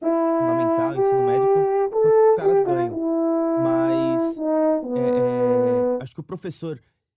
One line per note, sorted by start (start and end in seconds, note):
0.02 0.94 E4
0.94 1.91 G4
1.92 2.40 A4
2.41 2.65 G4
2.65 2.90 F4
2.91 4.36 E4
4.36 4.82 D#4
4.82 6.03 B3